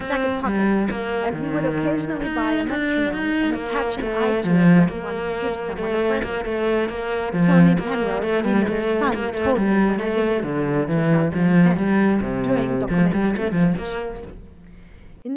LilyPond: \new Staff \with { instrumentName = "cello" } { \time 4/4 \tempo 4 = 135 c'4 g4 ais4 dis4~ | dis4 dis'4 d'4 dis'4 | ais4 a4 f4 ais4~ | ais4 a4 ais8 a4 ais8~ |
ais8 f4 ais4 a8 g8 a8~ | a8 ais8 a8 g4 a4 d8~ | d8 e4 f4 g4 c8~ | c4 f8 g8 a8 f8 ais4 | }